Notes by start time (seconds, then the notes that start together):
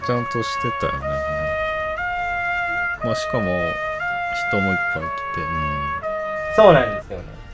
0.00 C#5
1.01 D#5
1.96 F5
3.00 D#5
4.00 F5
5.00 C#5
6.02 D#5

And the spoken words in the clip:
ちゃんとしてたよね。まあしかも人もいっぱい来て。うんそうなんですよね。